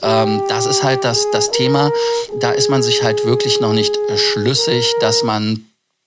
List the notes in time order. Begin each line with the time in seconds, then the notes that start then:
0.02 G4
1.10 G#4
1.51 A#4
2.28 G#4
4.54 A#4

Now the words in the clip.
ähm, das ist halt das, das Thema. Da ist man sich halt wirklich noch nicht schlüssig, dass man